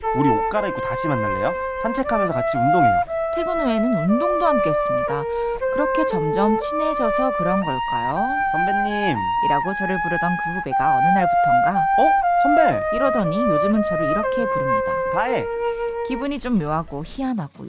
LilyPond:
\new Staff \with { instrumentName = "flute" } { \time 4/4 \tempo 4 = 118 a'4 c''2. | d''8 e''8 f''4 e''2 | d''2 ais'4 c''4 | a'4 d''2 ais''4 |
g''4. gis''8 ais''4 gis''4~ | gis''4 g''4 f''4 g''4 | f''4 dis''4 d''4 dis''4 | c''2 ais'2 | }